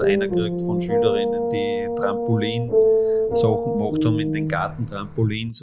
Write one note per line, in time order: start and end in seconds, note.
0.00 0.30 G3
0.30 0.88 F3
0.88 2.68 A#3
2.70 3.30 A3
3.31 3.88 A#3
3.88 4.48 D#3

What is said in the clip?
einergekriegt von Schülerinnen, die Trampolin Sachen gemacht haben in den Gartentrampolins